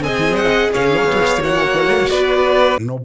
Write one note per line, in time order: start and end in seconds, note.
0.00 0.69 C4
0.00 1.39 G#4
0.00 0.72 D#5
0.00 0.36 G#5
0.36 0.70 F#5
0.72 1.04 C#4
0.72 2.10 C#5
0.72 1.42 F5
1.04 1.39 B3
1.39 2.09 A#3
1.39 2.77 F#4
1.39 2.09 F#5
2.09 2.78 B3
2.09 2.78 B4
2.09 2.78 D5